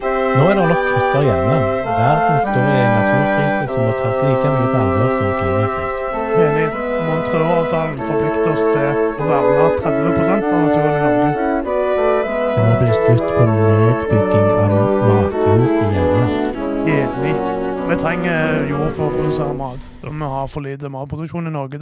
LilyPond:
<<
  \new Staff \with { instrumentName = "flute" } { \time 4/4 \tempo 4 = 98 e''4 g''4 e''4 f''4 | g''2 e''2~ | e''1~ | e''4 cis''2 b'4 |
e''4 fis''2 d''4 | e''4. d''8 cis''4 d''4 | b'4 a'8 gis'4 fis'8 e'4 | fis'4 d'4 cis'4 b4 | }
  \new Staff \with { instrumentName = "viola" } { \time 4/4 c''4 d''4 c''2 | b'2 g'2~ | g'2 a'4 b'4~ | b'4 a'2 gis'4 |
a'2. b'4~ | b'4 a'8 gis'8 a'2 | g'4 fis'8 e'8 d'4 cis'4~ | cis'4. b4 ais8 fis4 | }
  \new Staff \with { instrumentName = "horn" } { \time 4/4 g'2. a'4 | d'2 c'2~ | c'2. b4~ | b4 e'2 d'4 |
e'4 d'4. e'8 fis'4 | b4 e'2 d'4~ | d'4 dis'8 e'8 b8 a8 gis4 | fis2 e8 cis8 dis4 | }
  \new Staff \with { instrumentName = "bassoon" } { \time 4/4 c'4 b4 c'4 a4 | g2 c2~ | c4 c'4 a4 gis4~ | gis4 a2 b4 |
cis'4 d'4. cis'8 b8 a8 | gis8 fis8 e4 a4 fis4 | g4 a4 b,4 cis8 b,8 | ais,4 b,4 fis,4 b,4 | }
>>